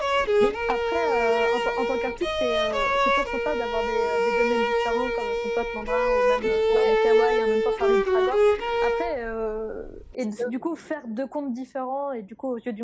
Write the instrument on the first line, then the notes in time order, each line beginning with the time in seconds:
violin
0.00 C#5
0.26 G#4
0.53 A#4
2.21 D#5
2.72 C#5
3.25 A#4
5.86 B4
6.42 A4
7.79 G4
8.07 F#4
8.31 G#4
8.59 A#4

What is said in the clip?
Après, euh, en, tant- en tant qu'artiste, c'est euh, c'est toujours sympa d'avoir des, euh, des domaines différents, comme ton pote Mandrin, ou même euh, faire Ouais. du kawaii et en même temps faire l'ultra gore. Après, euh, et du coup, faire deux comptes différents, et du coup, aux yeux du